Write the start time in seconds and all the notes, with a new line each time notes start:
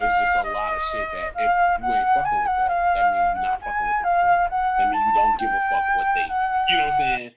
0.00 F5
0.43 D#5
1.34 F5
1.80 F#5
2.24 G#5
2.46 F#5
2.68 F5
3.34 F#5
3.61 G#5
4.03 F5
4.49 F#5
4.92 A5
5.38 G5
6.27 F#5